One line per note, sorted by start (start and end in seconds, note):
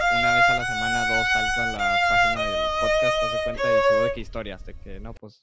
0.00 0.59 F5
0.59 1.78 F#5
1.78 2.35 F5
2.35 3.54 D#5
3.57 4.16 C#5